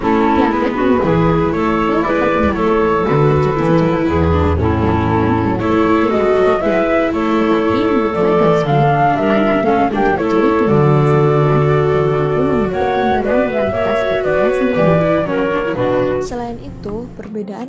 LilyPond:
<<
  \new Staff \with { instrumentName = "flute" } { \time 4/4 \tempo 4 = 118 a'4 b'2 cis''4 | d''4 cis''4 b'2~ | b'4 a'2 cis''4 | dis''4 e''4 cis''2 |
d''4 f''4 e''4 f''8 g''8 | cis''4 d''2.~ | d''4 fis''4 d''8 e''4. | d''8 cis''8 d''4 cis''4 b'4 | }
  \new Staff \with { instrumentName = "clarinet" } { \time 4/4 e'4. fis'8 gis'4 a'4 | b'4 a'2. | gis'4 e'2 a'4~ | a'4 b'4 a'2~ |
a'2 ais'4 a'8 g'8 | a'1~ | a'4 cis''4 b'4 cis''4 | b'2 ais'4 fis'4 | }
  \new Staff \with { instrumentName = "viola" } { \time 4/4 cis'4 b4 e'2~ | e'2 fis'4 e'4~ | e'8 d'8 cis'2 e'4 | fis'4 e'2. |
a4 d'2 cis'8 d'8 | e'4 fis'2.~ | fis'2. g'8 fis'8~ | fis'4 g'8 e'8 cis'8 d'16 e'16 d'4 | }
  \new Staff \with { instrumentName = "double bass" } { \time 4/4 a4 gis4 e4 a4 | gis4 a4 d4 e4 | e,4 a,2 a4 | gis8 fis8 gis4 a2 |
f8 e8 d4 g4 a8 ais8 | a4 d2.~ | d4 ais4 b4 ais4 | b4 e4 fis4 b,4 | }
>>